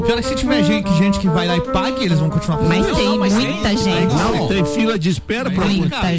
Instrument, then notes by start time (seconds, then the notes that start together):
bassoon
0.00 A#3
0.22 C4
0.45 D4
0.82 G3
1.25 A3
1.46 B3
1.65 C4
2.09 F#3
2.28 G#3
2.51 A3
2.92 B3
3.31 G#3
3.71 A3
4.14 A2
4.54 D3